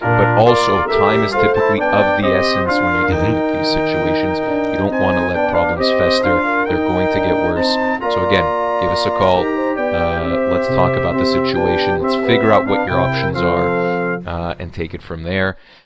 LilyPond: <<
  \new Staff \with { instrumentName = "trumpet" } { \time 4/4 \tempo 4 = 135 ais'4 d''4 e''4 f''8 a''8 | g''4 dis''4 f''4 g''4~ | g''2. gis''4 | g''8 f''8 dis''4 f''4 g''4~ |
g''4 a''4 ais''2~ | ais''2 g''4 e''4~ | e''2 g''4 e''4~ | e''8 f''8 g''4 f''2 | }
  \new Staff \with { instrumentName = "horn" } { \time 4/4 f'4 ais'2 c''4 | d''4 c''4. ais'4.~ | ais'2. c''4 | d''4 c''4. ais'4.~ |
ais'4 c''4 d''2~ | d''4 ais'8 c''8 d''4 c''4~ | c''4 g'2. | c''8 b'8 c''8 ais'8 a'2 | }
  \new Staff \with { instrumentName = "trombone" } { \time 4/4 d'4 f'4 g'4 f'8 e'8 | d'4 g'4 f'4 dis'4~ | dis'1 | d'4 g'4 f'4 dis'4~ |
dis'2 f'2~ | f'4 g'2.~ | g'4 c'4 d'4 c'8 b8 | c'8 d'8 e'4 c'2 | }
  \new Staff \with { instrumentName = "tuba" } { \time 4/4 ais,4 ais4 a8 g8 a4 | b4 c'4 d'4 dis'4 | dis4 dis'4 d'4 c'4 | b4 c'4 d'4 dis'4 |
d'4 c'4 ais2~ | ais4 dis'4 b4 c'4 | c4 c'4 b4 c'4~ | c'4 c4 f2 | }
>>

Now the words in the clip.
But also, time is typically of the essence when you're dealing mm-hmm. with these situations. You don't want to let problems fester. They're going to get worse. So again, give us a call. Uh, let's talk about the situation. Let's figure out what your options are, uh, and take it from there.